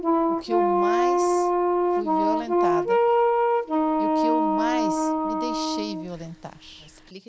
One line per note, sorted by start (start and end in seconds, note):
0.00 0.41 E4
0.45 2.03 F4
2.03 2.43 D#4
2.45 2.85 F4
2.85 3.65 A#4
3.65 6.08 D#4